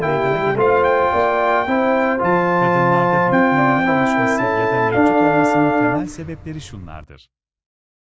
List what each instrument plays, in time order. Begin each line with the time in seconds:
0.00 tuba A#3, trombone E4, horn G4, trumpet G5
0.29 tuba G3
0.55 tuba A3, trombone F4, horn C5, trumpet F5
0.83 trumpet G5
1.11 tuba A#3, horn D5
1.66 tuba C4, trombone E4, horn C5
2.19 tuba F3, trombone F4, trumpet A5
3.30 tuba C4, trumpet G5
3.56 horn D5
3.85 trombone E4, horn C5
4.15 horn A#4
4.37 tuba C#4, horn A4, trumpet A5
4.91 trombone D4, tuba D4, trumpet F5